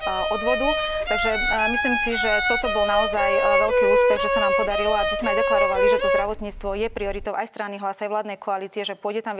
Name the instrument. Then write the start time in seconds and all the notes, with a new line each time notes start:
violin
0.00 D#5
1.06 F5
1.32 F#5
1.58 G#5
2.11 F#5
2.63 D#5
3.17 C#5
3.69 B4
4.16 C#5
4.70 D#5
5.23 C#5
5.74 B4
5.99 C#5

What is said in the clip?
odvodu. Takže myslím si, že toto bol naozaj veľký úspech, že sa nám podarilo a sme aj deklarovali, že to zdravotníctvo je prioritou aj strany hlas, aj vládnej koalície, že pôjde tam